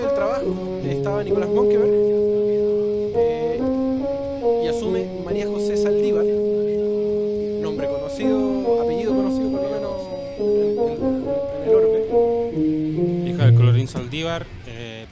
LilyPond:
\new Staff \with { instrumentName = "tuba" } { \time 4/4 \tempo 4 = 139 cis'4 fis4 cis4 gis4~ | gis2.~ gis16 ais8.~ | ais16 c'4 cis'4 ais4 fis8.~ | fis16 gis2.~ gis8.~ |
gis2 cis'4 c'4 | ais4 c'4 cis'2 | gis4 ais8 c'8 cis'4 a4 | ais4 dis4 f4 ais,4 | }